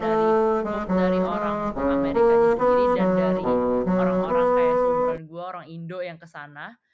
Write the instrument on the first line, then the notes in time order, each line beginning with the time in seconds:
bassoon
0.00 A3
0.64 G#3
0.87 F#3
1.29 G#3
1.75 C#3
2.13 A#3
2.58 B3
2.97 F#3
3.42 B2
3.85 F#3
4.27 B3